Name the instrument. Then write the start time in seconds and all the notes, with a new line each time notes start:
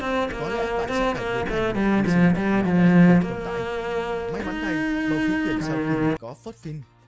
cello
0.00 C4
0.31 A#3
0.88 C4
1.16 A#3
1.49 A3
1.75 G3
2.06 F3
2.36 G3
2.64 F3
3.21 A#3
4.43 D#4
5.60 D#3